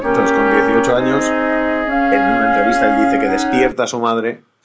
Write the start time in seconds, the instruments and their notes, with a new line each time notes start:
0.00 bassoon A#3, clarinet C#4, oboe G4, flute C#5
0.95 bassoon C4, clarinet D#4, oboe G#4, flute D#5
1.86 bassoon C#4, clarinet C#4, flute F5
3.22 clarinet D#4, flute F#5